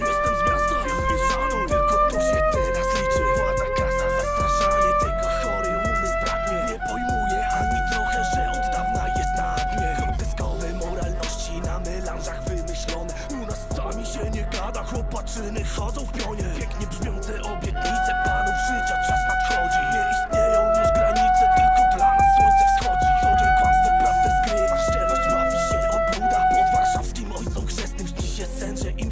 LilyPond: \new Staff \with { instrumentName = "flute" } { \time 4/4 \tempo 4 = 71 d''4 c''4 d''8 dis''8 c''4~ | c''4 d''4 e''2 | fis''1 | e''1~ |
e''1~ | e''4 fis''2. | e''4 fis''4 g''4 fis''4~ | fis''4 e''2 fis''4 | }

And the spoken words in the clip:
Jestem z miasta, więc nie szanuj, tylko to się teraz liczy. Władza, kasa, zastraszanie, tego chory umysł pragnie. Nie pojmuje ani trochę, że od dawna jest na dnie. Groteskowe moralności na melanżach wymyślone. U nas sami się nie gada, chłopaczyny chodzą w pionie. Pięknie brzmiące obietnice, panów życia czas nadchodzi. Nie istnieją już granice, tylko dla nas słońce wschodzi prawdę zgrywa, szczerość bawi się obłuda Pod warszawskim ojcom chrzestnym śni się sen, że im